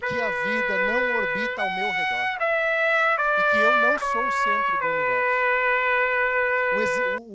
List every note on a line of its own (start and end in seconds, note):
0.01 1.58 B4
1.58 2.38 F#5
2.39 3.17 E5
3.17 3.97 D5
4.00 4.80 C#5
4.80 7.18 B4